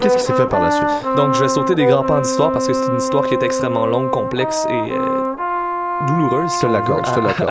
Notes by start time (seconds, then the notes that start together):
0.00 B3
0.25 C4
0.52 D4
1.02 C4
1.77 B3
1.98 C4
4.38 D#4
4.88 C4
5.37 F4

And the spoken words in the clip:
qu'est-ce qui s'est fait par la suite? Donc, je vais sauter des grands pans d'histoire parce que c'est une histoire qui est extrêmement longue, complexe et euh, douloureuse. Je te l'accorde, je te à, l'accorde.